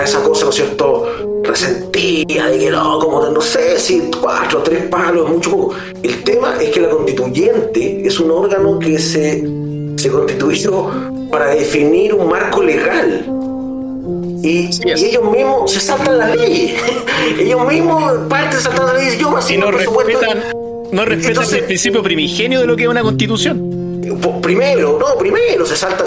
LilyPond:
\new Staff \with { instrumentName = "tuba" } { \time 4/4 \tempo 4 = 77 gis4 ais8 gis8 fis8 f8 dis8 dis'8 | ais4 b4 fis2 | b8 a8 g8 a8 g8 fis8 e4 | d4 g4 c'8 ais8 a4 |
ais4 c'4 f4 ais8 gis8 | g8 dis8 ais4 dis2 | f4 g8 a8 ais4 e8 fis8 | g8 f8 e8 c8 f2 | }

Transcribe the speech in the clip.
a esa cosa, ¿no es cierto?, resentida, de que no, como no sé si cuatro o tres palos mucho poco. El tema es que la constituyente es un órgano que se, se constituyó para definir un marco legal. Y, Así y ellos mismos se saltan las leyes. ellos mismos parten saltando las leyes. Yo me Y no respetan, no respetan Entonces- el principio primigenio de lo que es una constitución. Primero, no, primero se saltan,